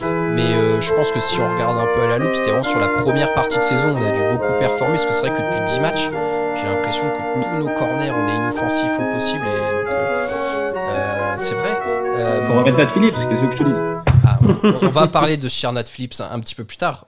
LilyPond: <<
  \new Staff \with { instrumentName = "trumpet" } { \time 4/4 \tempo 4 = 137 b'2 c''2 | d''4 dis''4 f''4 g''4 | f''4 dis''4 f''2 | g''2 f''2~ |
f''4. g''4 gis''4 g''8~ | g''8 gis''2 f''4 fis''8~ | fis''8 ais''8 gis''4 fis''4 e''8 cis''8 | dis''4 cis''4 b'2 | }
  \new Staff \with { instrumentName = "horn" } { \time 4/4 gis'2 a'2 | ais'4 c''4 ais'2~ | ais'8 gis'8 g'4 c''4 ais'4~ | ais'1~ |
ais'1~ | ais'8 gis'4 c''4 cis''4.~ | cis''4. b'8 ais'4 fis'4~ | fis'8 b'4 ais'8 fis'4 gis'4 | }
  \new Staff \with { instrumentName = "trombone" } { \time 4/4 e'2. f'4~ | f'4 g'4 f'4 dis'4 | d'4 dis'2 d'4 | dis'2 d'2~ |
d'4. dis'4 f'4 dis'8~ | dis'4. gis'2 cis'8~ | cis'8 fis'4 f'8 fis'2~ | fis'4 e'4 dis'4 e'4 | }
  \new Staff \with { instrumentName = "tuba" } { \time 4/4 e2 a4 f4 | ais4 c'4 d'4 dis'4 | ais4 c'8 ais8 gis4 ais4 | dis8 f8 g8 dis8 ais2~ |
ais4. dis'4 d'4 dis'8~ | dis'8 c'4 gis4 cis'8 b8 ais8 | gis8 fis8 cis'4 fis4 ais4 | b4 fis4 b,4 e4 | }
>>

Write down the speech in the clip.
Mais euh, je pense que si on regarde un peu à la loupe, c'était vraiment sur la première partie de saison, on a dû beaucoup performer, parce que c'est vrai que depuis 10 matchs, j'ai l'impression que mm. tous nos corners, on est inoffensif au possible, et donc... Euh, euh, c'est vrai. Il faut remettre Phillips, qu'est-ce que je te dis? Ah, on, va parler de Shiernat Phillips un, petit peu plus tard.